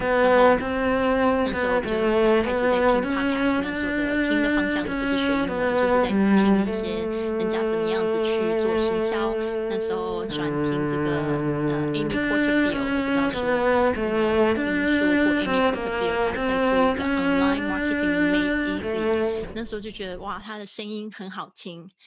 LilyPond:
\new Staff \with { instrumentName = "cello" } { \time 4/4 \tempo 4 = 99 b4 c'4. b8 a4 | b4 cis'4 d'2 | cis'4 b4 g4 a4~ | a1~ |
a4 d2. | d'4 cis'4 b4 a4 | d'4. c'8 ais4 c'4 | cis'4 d'2 a4 | }